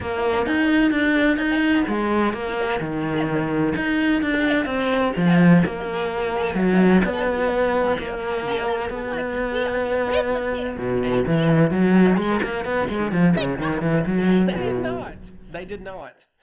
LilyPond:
\new Staff \with { instrumentName = "cello" } { \time 4/4 \tempo 4 = 128 ais4 dis'4 d'4 dis'4 | gis4 ais4 dis2 | dis'4 d'4 c'4 f4 | ais2 fis4 b4~ |
b4 ais2 b4~ | b2. b,4 | e4 fis4 gis8 ais8 b8 gis8 | f8 cis8 dis8 e8 fis4 b,4 | }